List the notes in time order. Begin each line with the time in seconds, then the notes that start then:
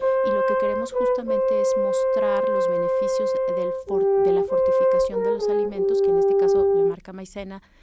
0.00 C5
0.92 B4
1.26 C5
3.87 G4
4.48 C5
5.12 A#4
5.38 G#4
5.74 G4